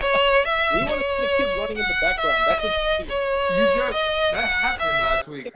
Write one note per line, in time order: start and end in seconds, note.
0.01 0.44 C#5
0.44 0.88 E5
0.88 1.75 C#5
1.75 2.17 F#5
2.17 2.59 E5
2.59 3.02 D#5
3.09 3.91 C#5
3.91 4.34 D#5
4.34 4.77 F#5
4.79 5.22 E5